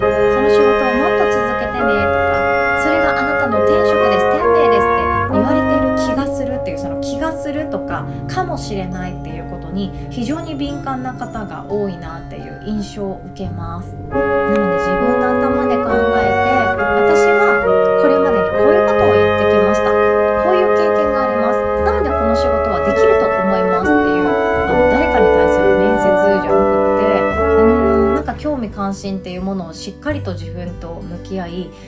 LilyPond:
<<
  \new Staff \with { instrumentName = "trumpet" } { \time 4/4 \tempo 4 = 68 dis''2 f''2 | dis''4 cis''4 dis''4 f''4~ | f''1~ | f''1~ |
f''2 fis''4 f''4 | dis''1~ | dis''4 e''2 fis''4~ | fis''2 e''2 | }
  \new Staff \with { instrumentName = "horn" } { \time 4/4 c''2 cis''2 | c''4 ais'4 gis'2~ | gis'1~ | gis'1 |
cis''1~ | cis''4 c''2.~ | c''4 cis''2 a'4 | b'4. d''8 b'4 a'8 g'8 | }
  \new Staff \with { instrumentName = "trombone" } { \time 4/4 gis'1~ | gis'8 fis'8 f'4 dis'4 cis'4~ | cis'1~ | cis'1 |
gis'2 fis'4 gis'4 | ais'4 gis'2.~ | gis'2 a'4 fis'8 e'8 | d'2. cis'4 | }
  \new Staff \with { instrumentName = "tuba" } { \time 4/4 gis2 cis'2 | gis4 ais4 c'4 cis'4~ | cis'4 cis2.~ | cis1 |
cis'4 b4 ais4 gis4 | fis4 gis2.~ | gis4 cis'4 a4 d'8 cis'8 | b8 a8 g8 fis8 g4 a4 | }
>>